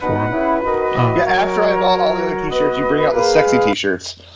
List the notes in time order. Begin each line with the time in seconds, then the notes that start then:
0.00 B2 D#4 B4 F#5
0.30 C#3 E4
0.60 D#3 F#4 D#5
0.93 E3
1.24 F#3 A#4 C#5
2.49 B3 B4 D#5
3.11 A#3 G#4 F5
3.46 G#3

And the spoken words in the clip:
for them. Um, yeah. After I bought all the other T-shirts, you bring out the sexy T-shirts.